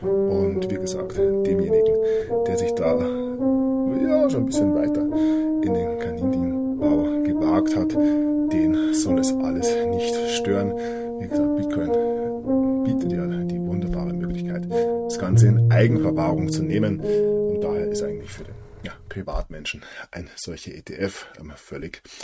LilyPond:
\new Staff \with { instrumentName = "tuba" } { \time 4/4 \tempo 4 = 106 g4 fis4 g4 a4 | ais4 b4 c'2 | d'4 dis'4 ais4 c'4 | d'4 dis'4 d'4 dis'4 |
c'4 ais2. | d'4 ais4 c'4 f4~ | f2 ais4 ais,4 | dis2 gis2 | }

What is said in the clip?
Und wie gesagt, demjenigen, der sich da ja schon ein bisschen weiter in den Kaninchen Bau gewagt hat, den soll es alles nicht stören. Wie gesagt, Bitcoin bietet ja die wunderbare Möglichkeit, das Ganze in Eigenverwahrung zu nehmen. Und daher ist eigentlich für den ja, Privatmenschen ein solcher ETF ähm, völlig